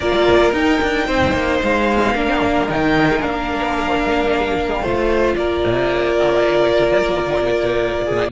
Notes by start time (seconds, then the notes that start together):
0.00 A#3 F4 A#4 D5
0.52 D#4 G5
0.81 D4
1.06 C4 C5
1.33 A#3
1.63 G#3 F5
2.14 A#3 D4 A#4
2.68 D#3 D#4 G5
3.19 A#3 D4 F5
4.81 A3 F4 C5
5.35 A#3 A#4 D5
8.04 G#4